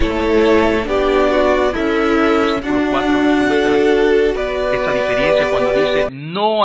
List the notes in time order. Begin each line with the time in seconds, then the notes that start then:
0.00 A3 E4 A4 C#5
0.83 B3 D4 G4 D5
1.31 F#4
1.72 C#4 E4 A4 E5
2.62 D4 F#4 F#5
3.48 A4
4.34 B3 B4 D5
5.21 G4